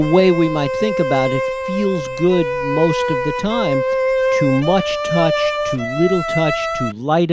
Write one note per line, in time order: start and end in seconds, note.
0.01 2.29 C5
2.29 3.45 B4
3.49 4.62 C5
4.62 5.77 D5
5.77 6.92 E5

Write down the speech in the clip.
way we might think about it feels good most of the time. Too much touch, too little touch, too light